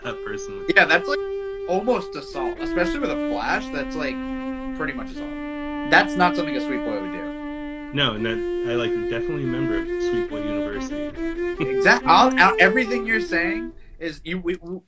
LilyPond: \new Staff \with { instrumentName = "viola" } { \time 4/4 \tempo 4 = 140 g'1~ | g'4. f'8 e'4 d'4 | c'1 | d'1~ |
d'2. f'4~ | f'2 e'4 f'4 | d'4 c'8 d'8 e'8 f'8 g'4 | c'4 a'4 g'8 f'8 e'4 | }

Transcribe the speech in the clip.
that person." With yeah, that's like almost assault, especially with a flash. That's like pretty much assault. That's not something a sweet boy would do. No, and that I like definitely a member of Sweet Boy University. exactly. everything you're saying is you. We, we,